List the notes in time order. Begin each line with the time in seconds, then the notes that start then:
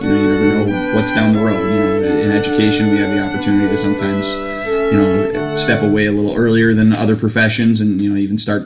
0.00 D4 F#4 A4 F#5
0.67 B3 D4 B4 G5
1.33 C#4 E4 A4 E5
2.01 D4 F#5
3.02 C#4
3.34 B3 B4
3.65 A3
3.97 G3 E5
4.64 A3 C#4 A4
5.30 D3 A3 F#5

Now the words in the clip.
You know, you never know what's down the road. You know, in education, we have the opportunity to sometimes, you know, step away a little earlier than other professions and, you know, even start